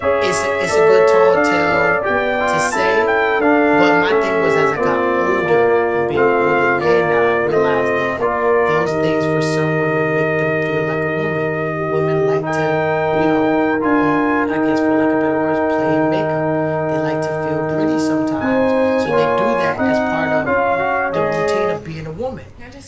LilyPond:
<<
  \new Staff \with { instrumentName = "trumpet" } { \time 4/4 \tempo 4 = 88 e''2 f''4 g''4 | a''8 g''8 f''4 e''4 d''4~ | d''4 f''4 d''4 dis''4 | d''4 dis''2.~ |
dis''2~ dis''16 g''4.~ g''16~ | g''16 gis''4 g''2~ g''8.~ | g''2. gis''4~ | gis''4 fis''4 f''4 dis''4 | }
  \new Staff \with { instrumentName = "horn" } { \time 4/4 cis''4 d''16 cis''8. d''2 | a'2~ a'8 g'8 f'4~ | f'1 | ais'1~ |
ais'4~ ais'16 g'4 ais'4.~ ais'16~ | ais'1~ | ais'2. c''4 | cis''4 dis''4 cis''2 | }
  \new Staff \with { instrumentName = "trombone" } { \time 4/4 gis'4 a'2 g'8 f'8 | e'4 d'4 cis'4 c'4 | ais4 c'4 ais4 c'4 | f'4 g'2.~ |
g'2~ g'16 dis'4.~ dis'16~ | dis'16 f'4 dis'2~ dis'8.~ | dis'1 | f'4 dis'4 f'8 fis'8 gis'4 | }
  \new Staff \with { instrumentName = "tuba" } { \time 4/4 cis'4 a4 d'8 cis'8 b4 | cis'4 d'4 a4 ais4~ | ais4 a4 ais4 a4 | ais4 dis2.~ |
dis2.~ dis16 dis'8.~ | dis'16 d'4 dis'2 dis8.~ | dis2 dis'4 c'4 | ais4 c'4 cis'4 gis4 | }
>>